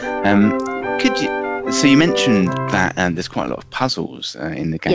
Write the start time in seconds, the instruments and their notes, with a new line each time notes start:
0.00 tuba B3, trombone D4, horn G4, trumpet G5
0.22 trumpet F5
0.39 trombone C4, tuba C4, trumpet E5
0.65 trumpet F5
0.82 tuba B3, trombone D4, trumpet G5
1.02 trombone C4
1.22 trombone D4
1.42 trumpet F5
1.63 tuba C4, trombone C4, trumpet E5
2.04 tuba G3, trombone B3, trumpet D5
2.44 tuba C3, trombone E4, trumpet C5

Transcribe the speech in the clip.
um, could you so you mentioned that um, there's quite a lot of puzzles uh, in the game.